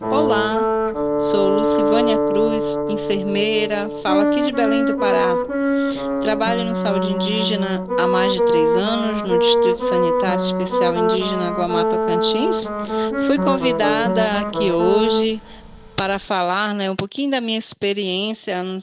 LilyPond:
\new Staff \with { instrumentName = "bassoon" } { \time 4/4 \tempo 4 = 126 a,4 a4 d2~ | d1~ | d8 d'4 cis'4 b4 cis'8~ | cis'8 cis4 fis2~ fis8~ |
fis8 b4 ais4 gis4 ais8~ | ais8 b4 fis4 b8 a8 gis8~ | gis8 a2 gis8 a8 cis'8 | fis8 e8 d8 fis8 gis8 e8 a4 | }